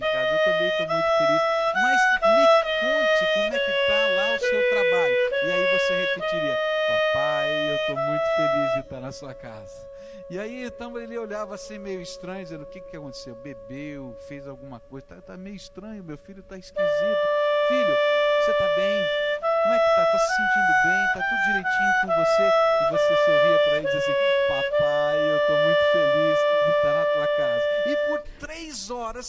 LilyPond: \new Staff \with { instrumentName = "clarinet" } { \time 4/4 \tempo 4 = 68 dis''4 e''4 fis''8 e''8 dis''4 | cis''4 b'4 cis''4 dis''4~ | dis''4 e''4 cis''2~ | cis''1~ |
cis''2. d''4~ | d''2 e''4 fis''4 | g''8 fis''8 e''4 d''4 cis''4 | d''1 | }